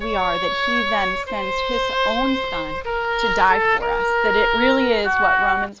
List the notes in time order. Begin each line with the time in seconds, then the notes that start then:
0.00 C#5
1.26 C5
2.84 A#4
3.48 A4
3.81 A#4
5.03 F#4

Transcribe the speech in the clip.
we are that he then sends his own son to die for us. That it really is what Romans